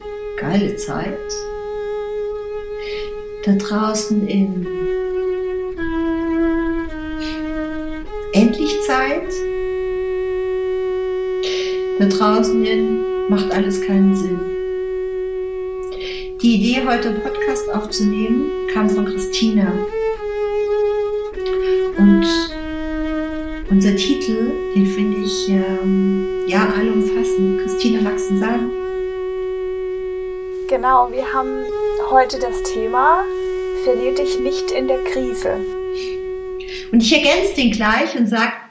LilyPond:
\new Staff \with { instrumentName = "viola" } { \time 4/4 \tempo 4 = 52 gis'1 | fis'4 e'4 dis'4 gis'4 | fis'1~ | fis'2~ fis'8 gis'4 fis'8~ |
fis'4 gis'16 a'16 gis'4 fis'8 e'8 dis'8~ | dis'8 fis'2.~ fis'8~ | fis'2. gis'4 | fis'1 | }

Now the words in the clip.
geile Zeit, da draußen in endlich Zeit. Da draußen hin macht alles keinen Sinn. Die Idee, heute einen Podcast aufzunehmen, kam von Christina. Und unser Titel, den finde ich ähm, ja allumfassend. Christina, magst du sagen? Genau, wir haben heute das Thema Verlier dich nicht in der Krise. Und ich ergänze den gleich und sage,